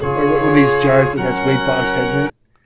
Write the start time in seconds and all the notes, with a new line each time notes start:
0.00 C#3 F4 G#4 C#5
1.16 F#3 C#4 A#4 F#5